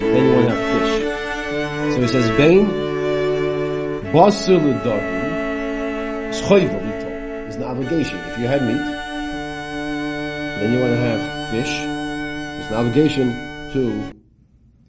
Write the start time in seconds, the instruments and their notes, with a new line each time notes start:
0.00 cello A2, viola C#4, violin E4 A4
0.26 viola B3
0.48 cello A3, viola C#4, violin A4 E5
0.97 viola D4, cello D4, violin F#5
1.51 cello D3
1.78 violin B4
2.00 cello A3, viola E4, violin C#5 E5
2.51 cello D3, viola F#4, violin A4 D5
4.02 cello A3, viola C#4, violin E5
7.81 cello D4, viola D4, violin F#5
9.32 cello D3
13.85 viola C#4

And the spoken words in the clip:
Then you want to have fish. So he says, Bain Basar Dogim is an obligation. If you had meat, then you want to have fish, there's an obligation to